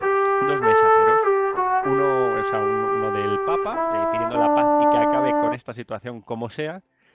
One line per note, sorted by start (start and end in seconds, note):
0.01 0.62 G4
0.62 1.23 A4
1.23 1.54 G4
1.55 1.83 F#4
1.83 3.69 G4
3.73 4.33 E4
4.33 5.56 D4